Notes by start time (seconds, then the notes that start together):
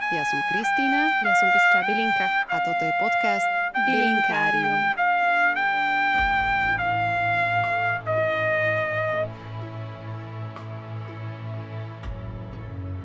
0.00 G#5
0.63 G5
1.24 F5
1.82 G5
2.49 F5
3.73 G5
4.33 G#5
4.64 G5
4.97 F5
5.55 G5
6.78 F5
8.06 D#5